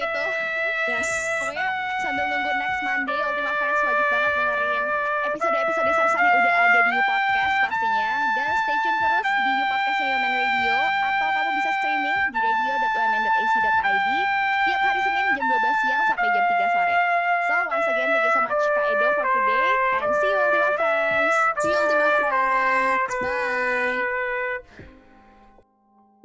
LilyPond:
\new Staff \with { instrumentName = "trumpet" } { \time 4/4 \tempo 4 = 78 e''2 fis''2 | d''2. e''4 | f''4 g''4 a''2 | g''1 |
a''2 g''2 | a''4 f''2 e''4 | d''4 c''4 d''4 e''4 | d''4 c''4 b'2 | }